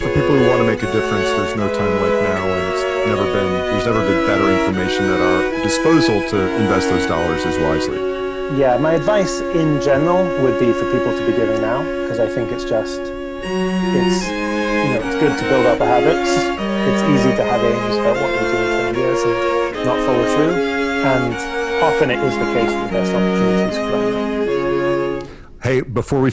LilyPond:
<<
  \new Staff \with { instrumentName = "violin" } { \time 4/4 \tempo 4 = 76 cis''4 fis''4 e''2 | dis''4 e''4 fis''4 gis''4 | fis''2 gis''2~ | gis''1~ |
gis''4 ais''4 gis''4 fis''4 | f''4 dis''2 f''4 | cis''4 dis''4 f''4 fis''4 | f''4 dis''2 cis''4 | }
  \new Staff \with { instrumentName = "violin" } { \time 4/4 gis'4 cis''4 b'4 cis''4~ | cis''8 b'4 ais'8 b'2 | ais'4 b'4 cis''2~ | cis''1~ |
cis''2 c''4 ais'4 | gis'8 cis''4. c''2 | ais'4 gis'2 ais'4 | f'4 ais'4 gis'2 | }
  \new Staff \with { instrumentName = "viola" } { \time 4/4 f'4 fis'4 gis'4 fis'4~ | fis'4 e'4 fis'4 e'4 | cis'4 fis'2 f'4~ | f'1~ |
f'4 fis'8 f'8 dis'4 cis'8 dis'8 | f'4 ais'4 gis'4 f'4~ | f'4 dis'4 cis'2~ | cis'2 c'4 f'4 | }
  \new Staff \with { instrumentName = "cello" } { \time 4/4 b4 a4 gis4 ais4 | b4 cis'4 dis'4 e'4~ | e'4 dis'4 cis'2~ | cis'1~ |
cis'4 fis4 gis4 ais8 c'8 | cis'4 g4 gis4 a4 | ais4 c'4 cis'4 ais4 | gis4 fis4 gis4 cis4 | }
>>